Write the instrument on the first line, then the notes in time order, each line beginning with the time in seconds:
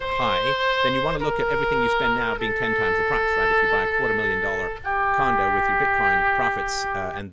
oboe
0.00 C5
1.19 A#4
2.39 A4
4.83 G4